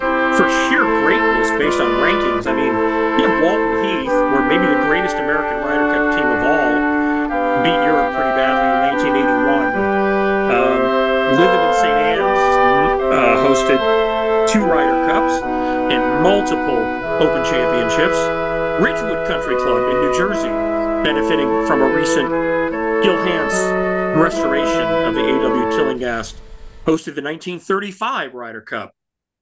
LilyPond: <<
  \new Staff \with { instrumentName = "flute" } { \time 4/4 \tempo 4 = 74 c''2 d''4 c''4~ | c''4 b'4 a'2~ | a'4 f''4 e''8 f''8 g''4~ | g''4 e''4 f''4 g''4 |
e''2 g''4 fis''4~ | fis''4 e''2. | dis''4 e''4 cis''4 b'4 | cis''4 dis''4 e''4 cis''4 | }
  \new Staff \with { instrumentName = "oboe" } { \time 4/4 g'4 a'4 b'4 a'4~ | a'4 g'2 fis'4~ | fis'4 g'2. | b'4 c''2 d''4 |
c''2 b'2~ | b'1~ | b'2~ b'8 a'4 gis'8 | a'2 b'4. a'8 | }
  \new Staff \with { instrumentName = "clarinet" } { \time 4/4 e'2 f'4 e'4~ | e'4 d'2.~ | d'2 c'4 d'4 | g'2 a'4 g'4~ |
g'4 a'4 e'4 dis'4~ | dis'4 gis'2. | fis'4 e'2.~ | e'4 fis'4 e'2 | }
  \new Staff \with { instrumentName = "bassoon" } { \time 4/4 c'4 a4 gis4 a4~ | a4 b8 c'8 d'2~ | d'4 b4 c'4 b4 | g4 c'4 b8 a8 b4 |
c'4 a4 b4 b,4~ | b,4 e2. | b4 gis4 a4 e4 | a8 gis8 fis4 gis8 e8 a4 | }
>>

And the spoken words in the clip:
For sheer greatness based on rankings, I mean, you have Walton Heath, where maybe the greatest American Ryder Cup team of all beat Europe pretty badly in 1981 um, Lytham and St. Anne's uh, hosted two Ryder Cups and multiple Open Championships. Ridgewood Country Club in New Jersey, benefiting from a recent Gil Hanse restoration of the A.W. Tillinghast, hosted the 1935 Ryder Cup.